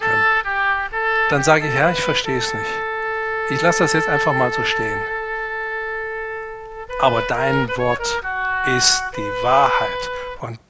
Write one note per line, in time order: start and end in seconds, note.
0.00 0.43 A4
0.43 0.89 G4
0.91 1.35 A4
1.35 1.57 G4
1.59 1.81 A4
1.81 2.24 B4
2.24 6.87 A4
6.88 7.33 B4
7.33 7.67 A#4
7.68 7.78 B4
7.78 7.99 C#5
7.99 8.21 A#4
8.22 9.12 F#4
9.12 10.36 B4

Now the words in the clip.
können. Dann sage ich, Herr, ich verstehe es nicht. Ich lasse das jetzt einfach mal so stehen. Aber dein Wort ist die Wahrheit und